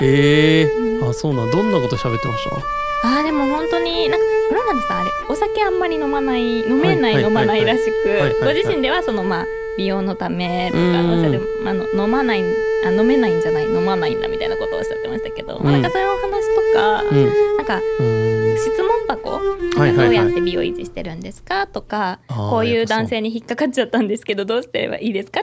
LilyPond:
\new Staff \with { instrumentName = "viola" } { \time 4/4 \tempo 4 = 92 a'2 b'4 cis''4 | d''4 c''8 ais'8 a'4 d''4 | a'1~ | a'1 |
b'4 a'2.~ | a'1 | b'4 a'4 gis'4 a'4~ | a'4. g'8 f'2 | }